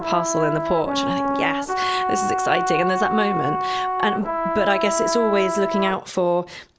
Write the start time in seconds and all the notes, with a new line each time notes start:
0.00 E4
0.84 C#4
1.67 F#4
4.24 E4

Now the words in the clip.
parcel in the porch, and I think, yes, this is exciting. And there's that moment. And but I guess it's always looking out for